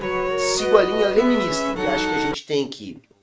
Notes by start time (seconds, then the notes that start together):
0.00 F#3 F#4 B4 C#5
0.30 A#4
0.57 B3 B4 D#5
1.14 G#3 B3 E5
1.46 C#4
1.74 F#3 D#4 A4 F#5